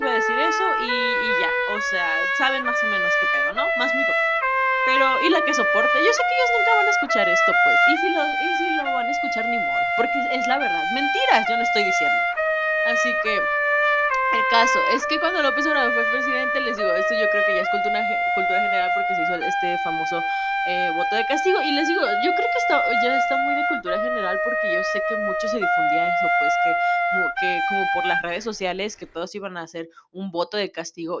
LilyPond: \new Staff \with { instrumentName = "trumpet" } { \time 4/4 \tempo 4 = 68 a'4 b'4 cis''4 d''4 | e''4 c''4 d''4 f''4 | e''8 f''8 g''4 f''2 | g''4 f''4 dis''4 d''4 |
c''4 d''2 dis''4 | f''2 g''2~ | g''4 f''2 dis''4~ | dis''4 f''2 g''4 | }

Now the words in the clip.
voy a decir eso y y ya, o sea, saben más o menos qué pedo, ¿no? Más mi papá. Pero y la que soporte, yo sé que ellos nunca van a escuchar esto, pues, y si lo y si lo van a escuchar, ni modo, porque es la verdad. Mentiras, yo no estoy diciendo. Así que el caso es que cuando López Obrador fue presidente, les digo, esto yo creo que ya es cultura cultura general porque se hizo este famoso, eh, voto de castigo. Y les digo, yo creo que está ya está muy de cultura general porque yo sé que mucho se difundía eso, pues, que que como por las redes sociales, que todos iban a hacer un voto de castigo,